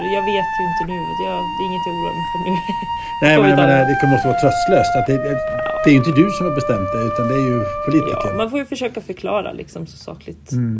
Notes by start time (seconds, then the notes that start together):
0.00 A5
0.88 A#5
3.40 G5
4.22 F5
5.07 D#5
5.92 D5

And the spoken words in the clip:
Jag vet ju inte nu. Jag, det är inget jag oroar mig för nu. Nej, men vi menar, det. det måste vara tröstlöst. Att det, det, Ja. det är ju inte du som har bestämt det utan det är ju politiker. Ja, man får ju försöka förklara liksom så sakligt Mm.